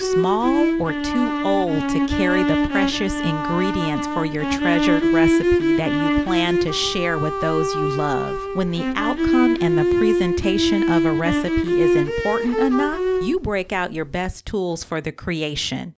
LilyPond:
\new Staff \with { instrumentName = "viola" } { \time 4/4 \tempo 4 = 144 fis'4 e'4 d'2 | cis'4 d'4. cis'8 d'4~ | d'2~ d'8 cis'8 d'4 | e'4 f'8 e'8 d'4 e'8 f'8 |
g'1~ | g'4 c'8 d'8 e'4 f'4~ | f'4 e'2 d'8 e'8 | f'4 ais'4 a'8 g'8 fis'4 | }